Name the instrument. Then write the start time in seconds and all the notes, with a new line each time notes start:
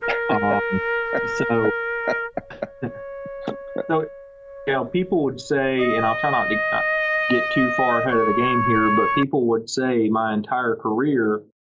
trumpet
0.02 A#4
2.31 C#5
5.77 D#5
8.10 C#5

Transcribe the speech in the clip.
Um, so, so, you know, people would say, and I'll try not to get too far ahead of the game here, but people would say my entire career,